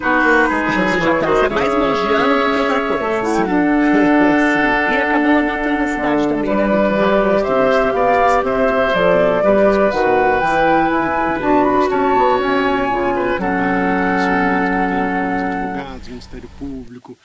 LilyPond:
<<
  \new Staff \with { instrumentName = "flute" } { \time 4/4 \tempo 4 = 121 b'2 cis''8 dis''8 e''4~ | e''2~ e''8 fis''16 g''16 fis''4~ | fis''1~ | fis''4 d''2 e''4 |
f''4 e''4 d''2 | fis''4 g''4 gis''4 a''8 b''8 | a''4 gis''2 fis''4~ | fis''1 | }
  \new Staff \with { instrumentName = "oboe" } { \time 4/4 fis'4 gis'4. c''8 cis''4~ | cis''2. a'4~ | a'1~ | a'4 b'2 c''4 |
d''4 c''2 b'4~ | b'1 | cis''2~ cis''8 b'8 a'4~ | a'1 | }
  \new Staff \with { instrumentName = "clarinet" } { \time 4/4 dis'2 e'8 fis'8 gis'4~ | gis'2 a'8 e'8 d'4~ | d'1~ | d'2 g'2~ |
g'2 a'4 g'4 | fis'4 e'2 fis'4~ | fis'2 f'4 cis'4~ | cis'1 | }
  \new Staff \with { instrumentName = "bassoon" } { \time 4/4 b8 ais8 gis8 fis8 e8 dis8 cis4 | cis'2 a4 d'4~ | d'1 | d4 g2 c'4 |
b4 c'4 f4 g4 | dis4 e4 e'4 d'4 | cis'8 b8 cis'4 cis4 fis4~ | fis1 | }
>>